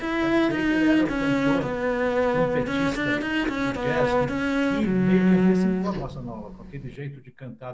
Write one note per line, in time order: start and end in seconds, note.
0.00 0.51 E4
0.51 1.05 D#4
1.08 1.61 C#4
1.61 2.67 B3
2.67 2.94 C#4
2.95 3.21 D4
3.21 3.48 D#4
3.48 3.75 C#4
3.75 4.28 B3
4.28 4.82 C#4
4.85 5.93 F#3